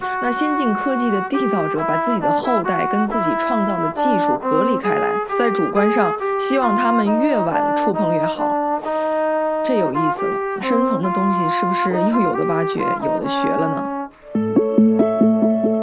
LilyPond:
\new Staff \with { instrumentName = "trombone" } { \time 4/4 \tempo 4 = 136 fis'2. g'4 | e'4 d'8 e'8 fis'4 e'4~ | e'4 d'4 c'4 gis'4 | g'4 gis'4 g'4 f'4 |
dis'4 d'4 dis'4 d'4 | dis'2~ dis'8 f'8 g'4 | c'4 f'2 dis'8 f'8 | g'4 f'8 dis'8 cis'2 | }